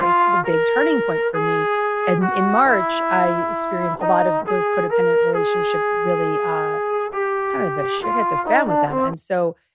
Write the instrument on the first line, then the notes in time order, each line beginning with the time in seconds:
trombone
0.00 F4
0.44 A#4
1.34 G#4
2.21 F#4
2.66 E4
4.01 D#4
4.46 G#4
4.90 A#4
5.33 G#4
7.13 G4
8.01 F4
8.46 D#4
8.67 D4
8.90 C4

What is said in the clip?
like the big turning point for me. And in March, I experienced a lot of those codependent relationships really uh kind of the shit hit the fan with them. And so